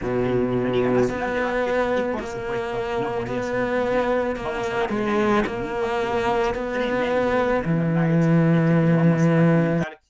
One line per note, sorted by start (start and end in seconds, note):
0.01 1.09 B2
1.09 2.18 B3
2.19 3.27 A#3
3.27 4.35 B3
4.35 4.89 A#3
4.89 5.43 G#3
5.46 6.54 A#3
6.54 7.63 B3
7.65 9.83 E3